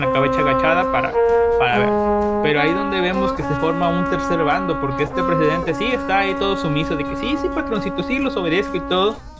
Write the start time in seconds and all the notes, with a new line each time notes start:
0.01 C4
1.11 A#3
1.72 G#3
2.54 C#4
3.11 C4
3.40 C#4
5.10 C4
5.67 C#4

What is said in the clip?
la cabeza agachada para para ver. Pero ahí donde vemos que se forma un tercer bando, porque este presidente sí está ahí todo sumiso de que sí, sí, patroncito, sí, los obedezco y todo.